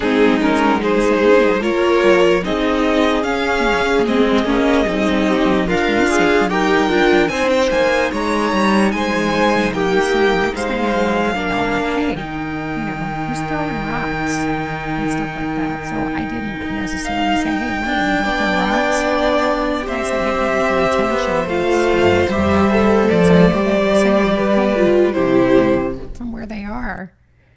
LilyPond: <<
  \new Staff \with { instrumentName = "violin" } { \time 4/4 \tempo 4 = 74 gis'8 ais'8 c''4 cis''4 dis''4 | f''4 dis''2 f''4 | g''4 gis''16 g''16 gis''8 ais''4 gis''4 | g''4 f''2 g''4~ |
g''1~ | g''4 f''8 g''2~ g''8~ | g''8 e''2 f''4 e''8~ | e''8 d''2~ d''8 c''4 | }
  \new Staff \with { instrumentName = "violin" } { \time 4/4 dis'4 gis'4 ais'4 gis'4~ | gis'2~ gis'8 g'8 f'4 | ais'4 c''4 cis''4 c''4 | g'4 c''4 ais'2~ |
ais'1~ | ais'2~ ais'8 d''4.~ | d''8 c''2.~ c''8~ | c''2 b'4 g'4 | }
  \new Staff \with { instrumentName = "viola" } { \time 4/4 c'8 cis'8 dis'4 f'4 dis'4 | cis'4 c'8 cis'8 dis'4 ais'8 gis'8 | g'8 f'8 dis'2.~ | dis'2 d'4 dis'4~ |
dis'1~ | dis'2~ dis'8 d'4.~ | d'8 g'2 f'4 g'8 | a'4 g'4. f'8 e'4 | }
  \new Staff \with { instrumentName = "cello" } { \time 4/4 gis2 ais4 c'4 | cis'4 gis8 ais8 c'4 d'4 | dis'8 d'8 c'8 ais8 gis8 g8 gis4 | ais4 gis4 ais4 dis4~ |
dis1~ | dis8 dis'4. d'8 b4.~ | b8 c'4. b8 a4 g8~ | g8 f8 g2 c4 | }
>>